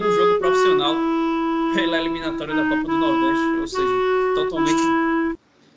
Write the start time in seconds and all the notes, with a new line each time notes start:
0.00 G#4
0.40 F#4
0.81 E4
2.47 D#4
2.85 E4
3.72 F#4
4.52 E4